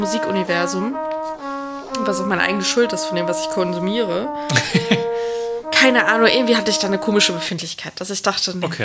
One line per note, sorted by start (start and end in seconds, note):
0.00 0.47 D#4
0.47 0.91 C#4
0.91 1.38 D#4
1.38 1.85 C#4
1.89 2.34 C4
2.34 2.81 C#4
2.81 4.20 D#4
4.20 4.67 D4
4.70 5.62 A#3
5.62 7.49 D#4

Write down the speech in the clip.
Musikuniversum. Was auch meine eigene Schuld ist von dem, was ich konsumiere. Keine Ahnung, irgendwie hatte ich da eine komische Befindlichkeit, dass ich dachte, nee, Okay.